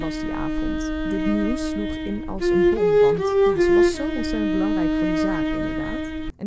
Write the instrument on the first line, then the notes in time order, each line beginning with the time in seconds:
viola
0.00 D#4
2.40 F4
2.76 G#4
3.18 G4
3.55 F4
3.93 D#4